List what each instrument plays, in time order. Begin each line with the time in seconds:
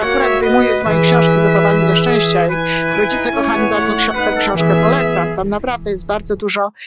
0.00 double bass A#3, horn F#4, trumpet C#5, violin F#5
0.21 violin E5
0.41 double bass B3, trumpet B4, violin D#5
0.83 double bass E3, horn G#4, violin E5
2.07 trumpet G#4
2.48 horn E4, trumpet B4, violin G#5
2.94 double bass E4
3.10 double bass D#4
3.32 double bass C#4, trumpet C#5
3.55 double bass B3
3.72 double bass A3, violin F#5
4.14 double bass B3, horn D#4, trumpet B4
4.35 trumpet A4
4.54 double bass E3, horn B3, trumpet G#4, violin E5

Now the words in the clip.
akurat wyjmuję z mojej książki Wychowanie do Szczęścia i rodzice kochani, bardzo tę książkę polecam. Tam naprawdę jest bardzo dużo